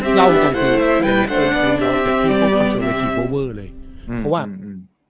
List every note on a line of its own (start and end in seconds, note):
0.00 0.25 C4
0.00 0.28 C4
0.00 0.53 G4
0.00 0.53 E5
0.25 0.50 B3
0.25 0.53 D4
0.53 1.02 A3
0.53 1.28 E4
0.53 1.02 C5
0.53 0.78 F#5
0.79 1.02 E5
1.02 1.27 G3
1.02 1.27 B4
1.02 1.27 G5
1.27 1.53 A3
1.27 2.03 D4
1.27 1.54 C5
1.27 1.77 F#5
1.53 1.78 B3
1.53 1.79 D5
1.79 2.28 C4
1.79 3.29 G4
1.79 2.28 E5
2.03 2.52 C4
2.28 2.77 G3
2.28 2.78 D5
2.52 2.77 B3
2.77 3.27 C3
2.77 3.28 C4
2.77 3.31 E5